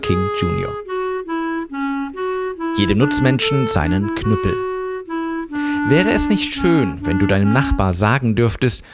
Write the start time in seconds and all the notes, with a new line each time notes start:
0.00 G#4
0.85 F#4
1.24 E4
1.69 C#4
2.13 F#4
2.55 E4
2.96 D4
3.38 A4
3.80 D4
3.99 E4
4.20 F#4
5.05 E4
5.49 D4
6.52 C#4
6.99 D4
7.39 C#4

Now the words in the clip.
King Jr. Jedem Nutzmenschen seinen Knüppel. Wäre es nicht schön, wenn du deinem Nachbar sagen dürftest,